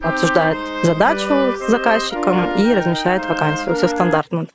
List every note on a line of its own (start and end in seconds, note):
0.00 0.53 C4
0.00 1.04 D#4
0.00 0.52 G4
0.00 1.04 C5
0.52 1.03 G#3
0.52 1.04 C5
1.03 1.56 G3
1.03 2.12 G4
1.03 1.58 B4
1.03 1.56 D5
1.58 2.11 C4
1.58 2.10 C5
1.58 2.10 D#5
2.10 2.64 D4
2.10 2.64 F4
2.10 3.16 A#4
2.10 2.62 F5
2.63 3.68 D#4
2.63 3.17 D#4
2.63 3.15 G5
3.15 3.68 G#3
3.15 3.67 C5
3.15 4.20 F5
3.67 4.20 A#3
3.67 4.20 D4
3.67 3.93 A#4
3.96 4.20 G#4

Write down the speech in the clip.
обсуждает задачу с заказчиком и размещает вакансию. Все стандартно.